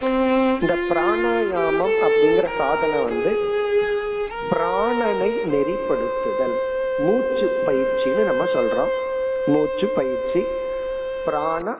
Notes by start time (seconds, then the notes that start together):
0.01 C4
0.61 F4
1.55 G4
1.83 A4
2.46 A#4
3.09 G#4
4.29 A#4
5.48 C5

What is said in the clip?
இந்த பிராணாயாமம் அப்படிங்கிற சாதனை வந்து பிராணனை நெறிப்படுத்துதல். மூச்சு பயிற்சின்னு நம்ம சொல்றோம். மூச்சு பயிற்சி பிராண